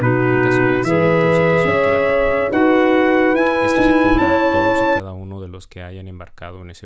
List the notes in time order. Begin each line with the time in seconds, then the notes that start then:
0.00 B2 D#4 F#4 B4
0.83 E3 G#4 B4 E5
1.64 C#4 C#5
2.50 D#4 F#4 B4 F#5
3.33 E4 G#5
3.76 D#4
4.17 C#4 C#5 A5